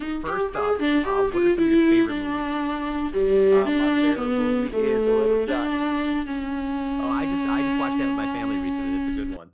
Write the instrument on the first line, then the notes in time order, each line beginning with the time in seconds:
viola
0.00 D#4
0.26 G4
0.53 G#4
0.79 D4
1.04 G4
1.33 F4
1.57 E4
2.08 D4
3.13 G3
3.65 D4
4.16 B3
4.72 A3
5.47 D4
6.26 C#4